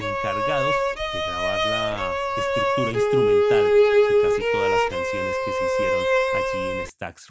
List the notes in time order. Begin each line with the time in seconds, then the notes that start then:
0.00 C#5
0.96 D#5
1.97 C#5
2.93 G#4
4.40 A#4
4.90 C5